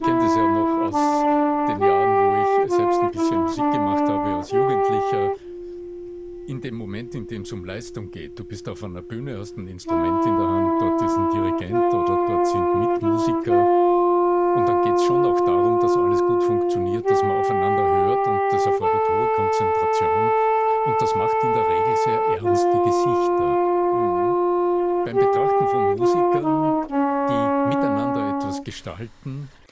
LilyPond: \new Staff \with { instrumentName = "saxophone" } { \time 4/4 \tempo 4 = 67 e'4 d'4 g'4 f'8 e'8 | d'4 g'4 f'2~ | f'2. e'4~ | e'4 f'4. e'8 f'4~ |
f'2. g'4~ | g'4 a'2.~ | a'4 f'2. | g'4 f'8 dis'8 cis'2 | }